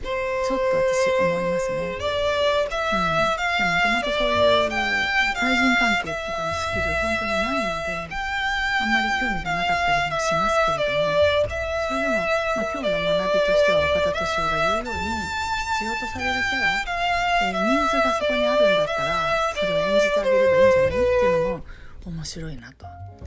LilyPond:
\new Staff \with { instrumentName = "violin" } { \time 4/4 \tempo 4 = 89 c''2. d''4 | e''4 f''4 d''4 g''4 | f''4 e''2. | g''2 f''4 e''4 |
d''4 e''2 d''4~ | d''4 e''4 a''2 | g''4 f''4 e''4 d''4 | e''4 d''4 c''4 b'4 | }